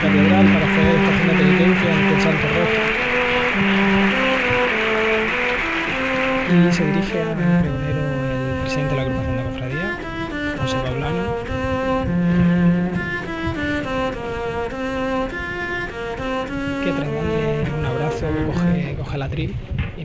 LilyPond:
\new Staff \with { instrumentName = "cello" } { \time 4/4 \tempo 4 = 102 g,4 g4 fis4 g4 | a4 b4 g4 c'8 b8 | a4 b8 e'8 c'4 f8 g8 | a8 f8 c'2.~ |
c'8 f'8 e'8 d'8 c'8 ais4 c'8~ | c'8 f4. f'8 e'8 d'8 c'8 | ais4 c'4 f'4 ais8 c'8 | cis'4 a4 ais4 dis8 f8 | }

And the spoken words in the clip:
Catedral para hacer estación de penitencia ante el Santo Rostro. Y se dirige al pregonero el presidente de la agrupación de cofradía, José Paulano. Que tras darle un abrazo coge, la tril y